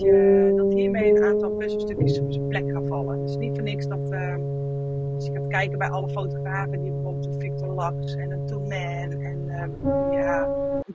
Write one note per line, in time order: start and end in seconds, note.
0.00 0.97 G3
0.97 1.96 G#3
2.00 9.83 C#3
9.83 10.82 C#4